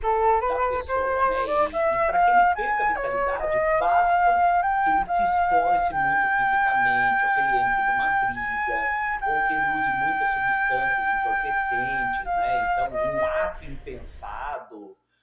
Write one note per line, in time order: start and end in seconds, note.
0.02 0.40 A4
0.40 0.83 B4
0.88 1.47 C5
1.47 1.68 D5
1.72 2.12 E5
2.12 2.54 F5
2.55 2.95 G#5
2.95 3.38 C#5
3.39 3.81 D#5
3.81 4.62 F5
4.62 5.04 G5
5.07 5.91 F5
5.91 8.34 G5
8.34 9.18 G#5
9.21 12.25 G5
12.25 12.88 F5
12.90 13.53 D#5